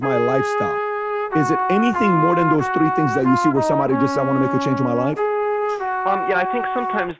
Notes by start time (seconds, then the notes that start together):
0.02 G#4
1.31 F#4
1.94 F4
2.59 F#4
3.24 F4
3.55 D#4
3.88 C#4
5.16 G#4
5.79 F#4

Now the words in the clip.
my lifestyle? Is it anything more than those three things that you see where somebody just, I want to make a change in my life? Um, yeah, I think sometimes